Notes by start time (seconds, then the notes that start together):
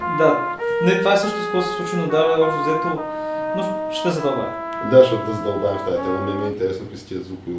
0.00 F4
0.58 A#4
1.22 G#4
2.09 F#4
2.40 F4
2.96 D#4
4.16 E4
5.95 C#4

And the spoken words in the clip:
Да. Не, това е също с какво се случи, но да, общо взето, но ще задълбая. Да, защото да задълбаем в тази тема, ми ми е интересно какви са тия звукови